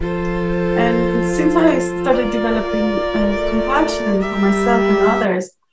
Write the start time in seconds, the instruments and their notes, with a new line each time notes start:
0.00 cello F3, viola F4, violin A4 C5
2.10 cello A#3, violin A#4 D5
3.15 cello A3
4.20 cello G3, viola G4, violin E5